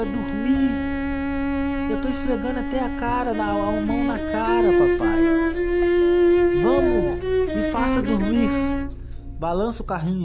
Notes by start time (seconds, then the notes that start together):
0.00 C#4
3.32 D#4
3.87 C#4
4.15 D#4
4.45 F4
5.00 E4
5.54 F4
7.21 F#4
7.47 D#4
7.75 C4
8.05 C#4
8.20 D#4
8.33 C#4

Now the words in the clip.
é dormir. Eu tô esfregando até a cara, a mão na cara, papai. Vamos, me faça dormir. Balança o carrinho